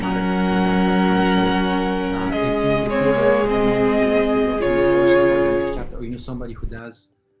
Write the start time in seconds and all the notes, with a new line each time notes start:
0.00 F#3 C#4 A#4 F#5
2.31 G#3 G#4 D#5
2.89 C4 C#5
3.15 A#3
3.47 C4 D#5
4.60 C#3 F4 C#5